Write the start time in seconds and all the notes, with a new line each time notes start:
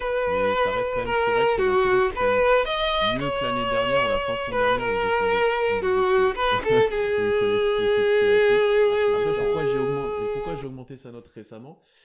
0.00 B4
1.05 A#4
1.58 F#4
2.15 B4
2.65 D#5
3.20 C#5
4.51 B4
4.78 A#4
5.81 F#4
6.35 B4
6.64 A4
6.90 G#4